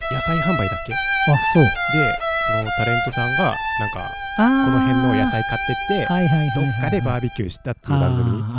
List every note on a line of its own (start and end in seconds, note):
0.01 0.89 E5
0.90 1.33 G5
1.33 1.55 A5
1.55 1.75 G5
1.75 2.19 F5
2.19 2.64 E5
2.65 3.09 F5
3.12 3.51 G5
3.51 3.95 A5
3.98 7.39 G5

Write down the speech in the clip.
野菜販売だけ。あそう。でそのタレントさんがなんかこの辺の野菜買ってってどっかでバーベキューしたっていう番組。